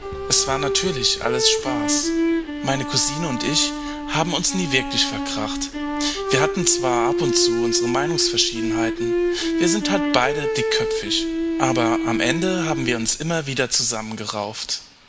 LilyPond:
\new Staff \with { instrumentName = "viola" } { \time 4/4 \tempo 4 = 147 g'2. a'4 | d'4 e'4 d'2~ | d'2. cis'4~ | cis'2 d'4 g'4 |
f'1~ | f'4 e'4 f'4 e'4 | d'4 a'2 e'4~ | e'1 | }